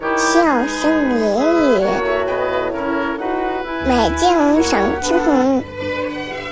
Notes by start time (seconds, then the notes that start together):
0.00 D#3 E4 G4 C#5
0.44 G#3 D#4 G#4 B4
1.35 G#4 B4 E5
1.79 A#3 F#4 C#5 F#5
2.04 E5
2.26 B3 B4 D#5
2.73 C#4 E4 A#4 C#5
3.17 D#4 F#4 B4 F#5
3.63 E4 G#5
4.54 A#3 C#5 F#5
5.00 B3 D4 B4
5.22 A4